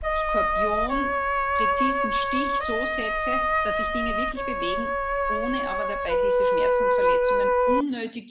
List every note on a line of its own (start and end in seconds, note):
0.02 0.89 D#5
0.89 2.60 C#5
2.60 4.34 D#5
4.35 6.08 C#5
6.08 7.81 B4